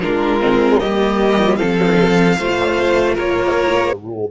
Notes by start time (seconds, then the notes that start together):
0.00 G#3 D4 F4 A#4
0.40 C4
0.79 G3 A#3 G4 D#5
1.56 F3 C4 A4 F5
2.38 A3 F4 C5
3.14 A#3 A#4 C#5